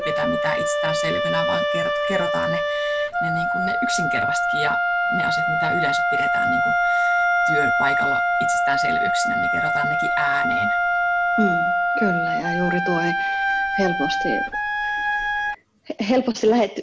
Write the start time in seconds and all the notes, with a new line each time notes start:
0.00 D5
3.11 F5
12.42 G5
14.51 G#5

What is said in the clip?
pitää mitään itsestään selvynä, vaan kerrotaan ne, ne, niin kuin ne yksinkertaisetkin ja ne asiat, mitä yleensä pidetään niin kuin työpaikalla itsestäänselvyyksinä, niin kerrotaan nekin ääneen. Mm, kyllä, ja juuri tuo helposti, helposti